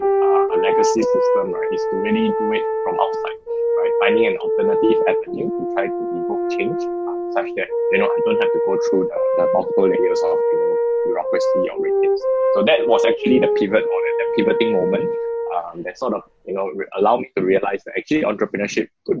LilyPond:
\new Staff \with { instrumentName = "horn" } { \time 4/4 \tempo 4 = 123 g'4 a'4 b'4 a'4~ | a'2. ais'4~ | ais'4 a'4.~ a'16 f'4~ f'16~ | f'2.~ f'8. ais'16~ |
ais'2~ ais'8. c''4 ais'16~ | ais'2. c''4 | g'4 c''4 ais'4 gis'4 | ais'1 | }